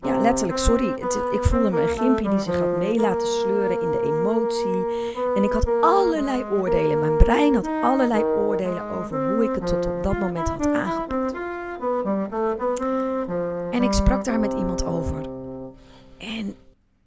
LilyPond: \new Staff \with { instrumentName = "bassoon" } { \time 4/4 \tempo 4 = 122 c4 c'4 b4 c'8 ais8 | a8 g8 f4 ais2~ | ais2~ ais8 b4 ais8~ | ais8 gis4 ais2 dis'8~ |
dis'8 dis4 gis4 c'4 f8~ | f8 f'8 e'8 d'8 e'8 c'8 f'4 | b8 g8 a8 b8 c'4 f4 | g4 c2. | }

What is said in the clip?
Ja, letterlijk, sorry. ik voelde me een gimpie die zich had mee laten sleuren in de emotie. En ik had allerlei oordelen. Mijn brein had allerlei oordelen over hoe ik het tot op dat moment had aangepakt. En ik sprak daar met iemand over. En